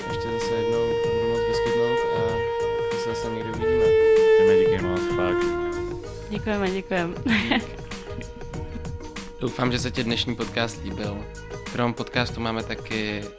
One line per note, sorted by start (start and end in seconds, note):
0.00 3.58 A#4
3.58 4.78 A4
4.80 6.00 F4
6.00 13.18 A#4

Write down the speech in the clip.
ještě zase jednou budu moc vyskytnout a že se zase někdy uvidíme. Jdeme díky moc, fakt. Děkujeme, děkujeme. Doufám, že se ti dnešní podcast líbil. Krom podcastu máme taky